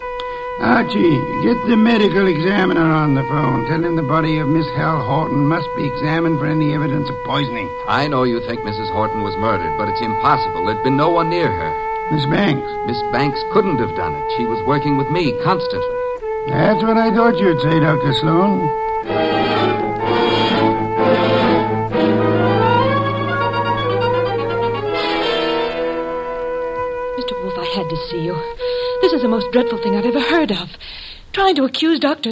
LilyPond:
\new Staff \with { instrumentName = "flute" } { \time 4/4 \tempo 4 = 63 b'2. ais'4 | b'1~ | b'4 a'2.~ | a'4 gis'4 a'2 |
b'4 a'4 b'4 a'4 | gis'4 a'2 b'4 | cis''4 b'8 ais'8 gis'8 ais'8 b'4~ | b'4. ais'8 b'4 ais'4 | }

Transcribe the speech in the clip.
Archie, get the medical examiner on the phone. Tell him the body of Miss Hal Horton must be examined for any evidence of poisoning. I know you think Mrs. Horton was murdered, but it's impossible. There'd been no one near her. Miss Banks. Miss Banks couldn't have done it. She was working with me constantly. That's what I thought you'd say, Dr. Sloan. Mr. Wolfe, I had to see you. This is the most dreadful thing I've ever heard of. Trying to accuse Dr.